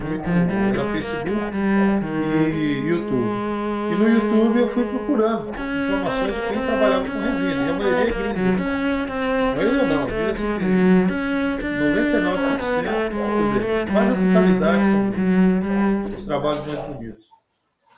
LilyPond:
\new Staff \with { instrumentName = "cello" } { \time 4/4 \tempo 4 = 119 dis8 f8 g8 gis8 ais8 gis8 g4 | dis4 gis2.~ | gis2. cis'4 | c'8 ais8 c'4 cis'4. b8 |
ais8 fis8 cis'4 c'4 cis'4 | a8 gis8 fis4 cis'4 d'4~ | d'8 cis'8 b8 a8 gis4 a8 g8 | fis4 g4 fis4 g4 | }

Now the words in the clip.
muito, era Facebook e YouTube. E no YouTube eu fui procurando informações de quem trabalhava com resina, e a maioria é gringo, né? A maioria não, eu diria assim que 99%, quer dizer, quase a totalidade são gringos. Os trabalhos mais bonitos.